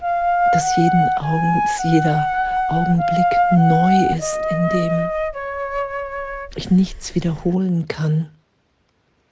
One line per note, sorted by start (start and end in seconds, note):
0.00 0.59 F5
0.59 1.19 F#5
1.22 1.76 G#5
1.76 2.95 F#5
2.96 3.56 F5
3.56 4.15 F#5
4.18 5.32 D#5
5.32 6.51 C#5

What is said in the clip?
dass, jeden Augen, dass jeder Augenblick neu ist, in dem ich nichts wiederholen kann,